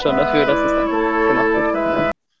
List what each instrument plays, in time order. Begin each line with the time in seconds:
0.00 clarinet B3, oboe B4, flute E5
0.06 bassoon G#3
0.46 clarinet E4, flute D5
0.85 bassoon A3, oboe A4, flute C#5
1.53 flute D5
1.72 bassoon G#3, oboe B4, flute E5